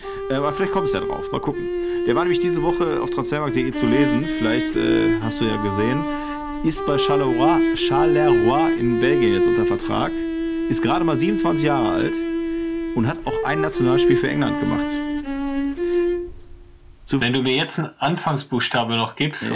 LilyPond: \new Staff \with { instrumentName = "viola" } { \time 4/4 \tempo 4 = 118 g'2. f'4~ | f'2~ f'8. e'8 d'8.~ | d'16 dis'4 e'4 d'4.~ d'16~ | d'4~ d'16 g'4 e'4 f'8.~ |
f'8. e'8 f'2 e'8.~ | e'1~ | e'2 a'8 g'8 f'4 | d'2 cis'4 f'4 | }